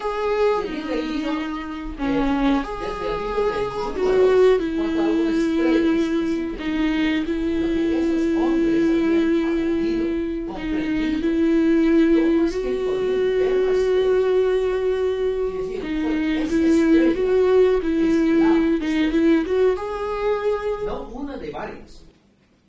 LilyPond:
\new Staff \with { instrumentName = "viola" } { \time 4/4 \tempo 4 = 91 gis'4 dis'2 cis'4 | gis'2 fis'4 e'4~ | e'2 dis'4 e'4~ | e'1 |
dis'4 e'2 fis'4~ | fis'1 | dis'4 e'4 fis'4 e'4~ | e'8 dis'8 e'8 fis'8 gis'2 | }